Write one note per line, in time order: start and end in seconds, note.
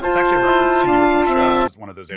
0.00 0.42 F4
0.00 1.68 F4
0.00 0.86 C5
0.00 1.68 A5
0.44 0.85 E4
0.85 1.27 D4
0.85 1.25 F5
1.25 1.68 C4
1.25 1.68 E5